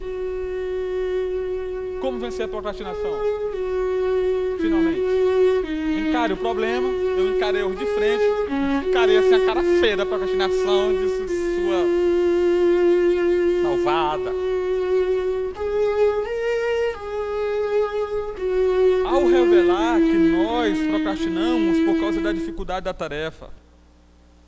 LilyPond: \new Staff \with { instrumentName = "viola" } { \time 4/4 \tempo 4 = 85 fis'1 | gis'4 fis'4. e'8 fis'4 | dis'4 fis'2 gis'4 | cis'8 fis'4 f'8 fis'2 |
f'1 | fis'2 gis'4 ais'4 | gis'2 fis'4 f'4 | e'4 dis'4 e'2 | }